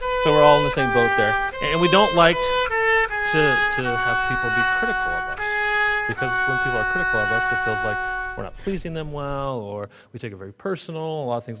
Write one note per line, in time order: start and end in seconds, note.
0.00 0.77 B4
0.77 1.52 G4
1.52 2.29 C5
2.31 2.69 B4
2.69 3.07 A4
3.09 3.83 G#4
3.83 5.36 F#4
5.37 6.14 G#4
6.16 8.47 F#4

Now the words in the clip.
So we're all in the same boat there. And we don't like to, to have people be critical of us. Because when people are critical of us, it feels like we're not pleasing them well, or we take it very personal, a lot of things